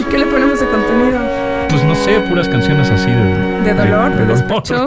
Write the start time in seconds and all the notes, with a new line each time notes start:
0.00 C#4 E4 G#4 C#5
0.57 B3 D#4
1.12 A#3 C#4 C#5 F#5
1.71 G#3 B4
2.24 F#3 A#4